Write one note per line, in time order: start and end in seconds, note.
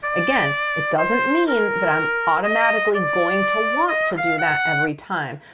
0.02 0.97 D5
0.97 1.46 C5
1.47 2.43 A#4
2.43 2.92 D#5
2.94 3.87 D5
3.87 4.12 D#5
4.17 4.38 F5
4.38 4.87 F#5